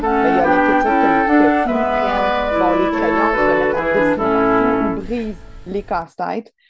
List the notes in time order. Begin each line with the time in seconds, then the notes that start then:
0.00 A3 C#4 A4 F#5
0.42 B3 D4 G4 G5
0.84 C#4 E4 A4
1.25 D4 F#5
1.66 G#3 B3 B4 E5
2.08 D5
2.50 E4
2.91 A3 A4 C#5
3.32 D3 F#4 B4
3.74 E3 E4 G#4
3.96 D4
4.16 A2 C#4 E4 A4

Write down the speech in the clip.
ben, il y a l'inquiétude que les tout petits prennent, bon, les crayons, se mettent à dessiner partout ou brisent les casse-têtes.